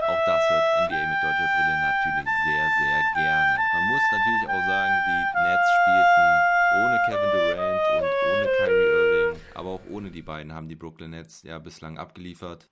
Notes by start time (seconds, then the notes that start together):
0.00 E5
0.89 G5
2.25 A5
3.14 G5
3.56 A5
4.46 G5
5.33 F5
7.11 D5
7.56 D#5
8.01 C#5
8.44 C5
8.67 A#4